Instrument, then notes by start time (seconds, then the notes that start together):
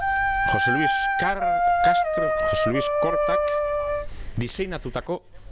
flute
0.00 G5
1.38 F5
2.04 D#5
2.72 D5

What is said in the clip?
Jose Luis Car Castro Jose Luis Kortak diseinatutako